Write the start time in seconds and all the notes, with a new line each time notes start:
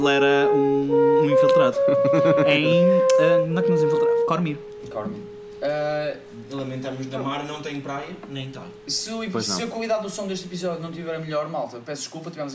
0.00 G#4
0.89 A#4
1.28 C5
1.73 C#5
2.61 C5
3.49 A#4
4.33 G#4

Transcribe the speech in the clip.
ele era um, um infiltrado. em. ah, não é que nos infiltrado? Cormir. Corme. Ah, Lamentamos da mar, não tem praia, nem tem. se, se a qualidade do som deste episódio não estiver a melhor, malta, peço desculpa, tivemos